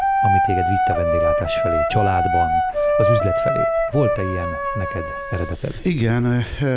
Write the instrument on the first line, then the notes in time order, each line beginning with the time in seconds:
flute
0.00 G5
0.47 F#5
0.94 D5
1.44 E5
1.89 F#5
2.73 D5
3.19 E5
3.92 D5
4.16 C#5